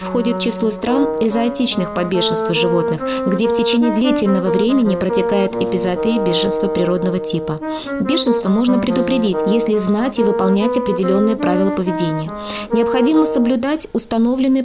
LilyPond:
\new Staff \with { instrumentName = "bassoon" } { \time 4/4 \tempo 4 = 142 fis2 dis4 cis4 | gis4 a4 ais4 c'4 | ais4 dis'8 d'8 c'8 ais8 gis8 f8 | ais4 ais,4 dis2~ |
dis2 dis'8 cis'8 c'8 ais8 | gis8 g8 f4 dis4 gis4 | ais4 b4 c'4 d'4 | dis'4 gis4 ais4 dis4 | }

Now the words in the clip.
входит в число стран экзотичных по бешенству животных, где в течение длительного времени протекает эпизодия бешенства природного типа. Бешенство можно предупредить, если знать и выполнять определенные правила поведения. Необходимо соблюдать установленные